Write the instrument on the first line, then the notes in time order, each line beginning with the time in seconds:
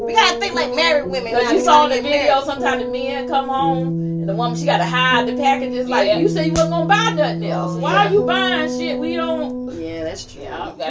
tuba
0.00 A#3
0.52 B3
1.04 F#3
1.30 A#3
1.54 B3
2.05 C#4
2.56 B3
3.58 E3
5.10 B3
6.11 E3
8.16 B3